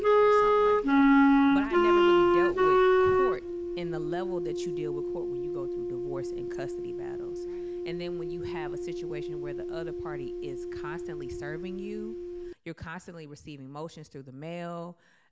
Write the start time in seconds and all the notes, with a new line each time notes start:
0.00 G#4
0.83 C#4
1.70 F4
2.53 F#4
3.37 F4